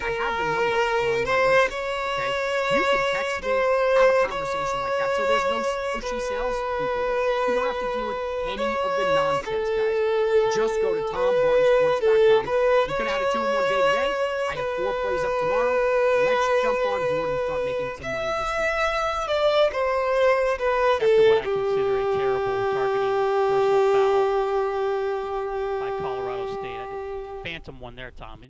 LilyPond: \new Staff \with { instrumentName = "violin" } { \time 4/4 \tempo 4 = 70 ais'4. c''8 cis''2 | c''4 cis''2 b'4~ | b'2 cis''4 a'4~ | a'4 b'4 a'8 b'8 cis''4~ |
cis''4 b'2.~ | b'4 e''4. d''8 c''4 | b'8 a'8 g'2.~ | g'1 | }